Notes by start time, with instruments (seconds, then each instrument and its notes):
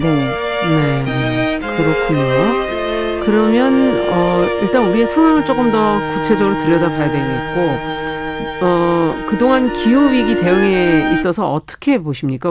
0.00 cello A#3, viola A#4, violin D5 F5
1.04 cello D#4, violin D#5 G5
1.61 cello G#3, viola G#4, violin C5 F5
1.85 cello A#3
2.13 cello C4, viola G4, violin D#5
2.68 cello A3, viola F4
3.20 cello A#3, violin A#4 D5
5.35 cello D#3, viola D#4, violin G5
9.10 cello D#4
9.65 cello D4, viola F4, violin A#5
9.92 viola D#4
10.17 viola F4
10.45 violin G#5
10.70 cello D#4, viola D#4, violin G5